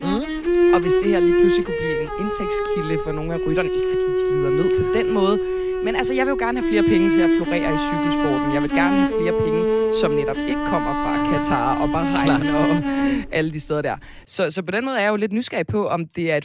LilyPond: \new Staff \with { instrumentName = "viola" } { \time 4/4 \tempo 4 = 145 cis'8 dis'8 f'4 fis'8 f'4. | ais'4 gis'2. | fis'1~ | fis'1 |
e'2 d'2~ | d'4 cis'4 a2~ | a4 d'2.~ | d'4 cis'4 d'4 cis'4 | }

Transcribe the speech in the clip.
Mm. Og hvis det her lige pludselig kunne blive en indtægtskilde for nogle af rytterne, ikke fordi de lider ned på den måde, men altså, jeg vil jo gerne have flere penge til at florere i cykelsporten. Jeg vil gerne have flere penge, som netop ikke kommer fra Katar og Bahrain og alle de steder der. Så, så på den måde er jeg jo lidt nysgerrig på, om det er et